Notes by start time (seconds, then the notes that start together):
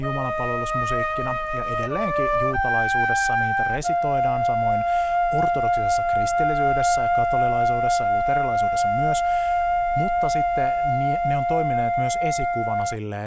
0.01 D#5
1.90 D5
2.53 G5
3.82 F5